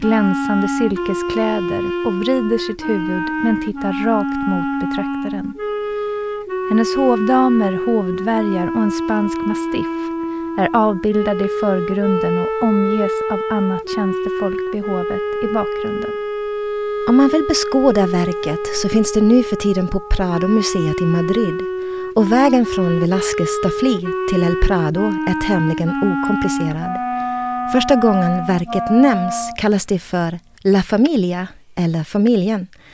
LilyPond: \new Staff \with { instrumentName = "clarinet" } { \time 4/4 \tempo 4 = 65 cis'4 f'2 dis'4 | cis'2 gis'4 fis'4~ | fis'4 e'2. | gis'4 a'2 fis'4 |
gis'1~ | gis'2 fis'2 | e'8 fis'8 gis'4 fis'4 dis'4 | cis'4 b2 ais4 | }